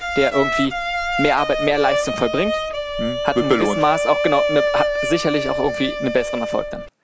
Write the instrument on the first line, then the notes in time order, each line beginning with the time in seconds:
violin
0.00 F5
0.31 E5
0.70 F5
1.36 D#5
1.73 D5
2.04 D#5
2.73 D5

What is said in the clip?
der irgendwie mehr Arbeit, mehr Leistung vollbringt, mhm. hat ein gewissen Maß auch genau, ne, hat sicherlich auch irgendwie einen besseren Erfolg dann.